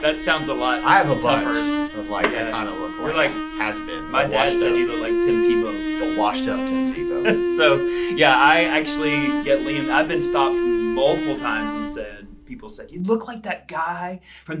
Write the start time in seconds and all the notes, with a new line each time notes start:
0.00 D#4
1.26 D4
1.88 D#4
4.42 F4
4.89 D#4
5.06 F4
5.65 D#4
6.30 C4
6.95 F4
8.21 D#4
8.85 D4
9.44 D#4
10.10 F4
11.05 D#4
11.37 D4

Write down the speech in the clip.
That sounds a lot. I have a bunch Tougher. Of like Yeah. I kind of look like, like- has been. My dad said up, you look like Tim Tebow. The washed up Tim Tebow. so yeah, I actually get Liam. I've been stopped multiple times and said, people said, you look like that guy from